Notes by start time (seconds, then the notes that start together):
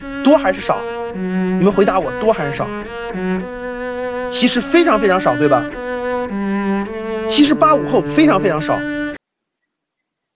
0.00 C#4
0.59 A#3
1.14 F#3
1.72 C#4
2.04 B3
2.28 A#3
2.58 G#3
2.85 A#3
3.13 F#3
3.40 B3
4.59 C#4
5.13 D4
5.74 B3
6.29 G3
6.86 A3
7.45 D3
8.57 D4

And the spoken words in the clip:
多还是少？你们回答我，多还是少？其实非常非常少，对吧？其实八五后非常非常少。